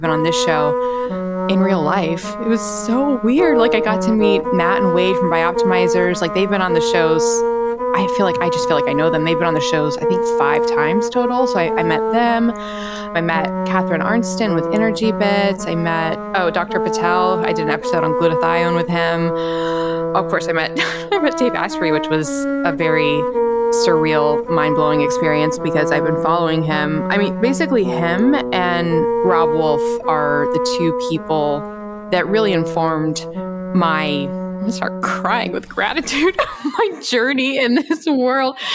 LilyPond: \new Staff \with { instrumentName = "bassoon" } { \time 4/4 \tempo 4 = 54 b4 fis4 gis4 dis8 fis16 dis16 | b4 ais8 gis8 ais4 b4~ | b4 ais4 b8 a8 gis4 | fis4 e8 fis8 gis4 a4 |
b4 e2 e'8 dis'8 | cis'8 b8 ais4 b4 e4 | fis4 b,4 ais4 b4 | gis4 e4 fis2 | }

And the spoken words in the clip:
been on this show in real life. It was so weird. Like I got to meet Matt and Wade from Bioptimizers. Like they've been on the shows I feel like I just feel like I know them. They've been on the shows, I think, five times total. So I, I met them. I met Catharine Arnston with Energy Bits. I met, oh, Dr. Patel. I did an episode on glutathione with him. Of course, I met I met Dave Asprey, which was a very surreal, mind blowing experience because I've been following him. I mean, basically, him and Robb Wolf are the two people that really informed my I'm gonna start crying with gratitude my journey in this world.